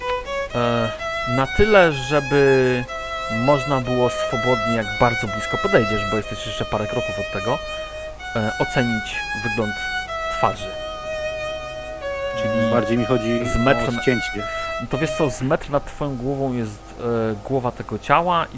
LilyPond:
\new Staff \with { instrumentName = "violin" } { \time 4/4 \tempo 4 = 125 b'8 cis''8 dis''4 e''4 fis''4 | gis''2 e''2 | dis''4 e''4 fis''4 e''4~ | e''4 dis''2.~ |
dis''4 fis''2 gis''4 | fis''4 e''4 dis''2~ | dis''4 cis''2 dis''4 | e''4 fis''4 e''4 dis''4 | }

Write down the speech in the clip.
E, na tyle, żeby można było swobodnie, jak bardzo blisko podejdziesz, bo jesteś jeszcze parę kroków od tego, e, ocenić wygląd twarzy. Czyli Bardziej mi chodzi z metra o ścięcie. No to wiesz co, z metr nad twoją głową jest e, głowa tego ciała i